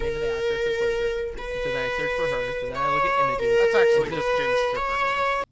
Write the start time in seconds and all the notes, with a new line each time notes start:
0.00 A#4
1.37 B4
2.75 C#5
3.39 A#4
4.11 B4
4.75 C#5